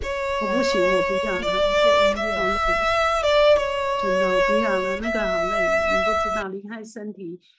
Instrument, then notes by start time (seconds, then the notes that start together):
violin
0.03 C#5
1.42 D5
2.16 E5
3.22 D5
3.57 C#5
5.03 E5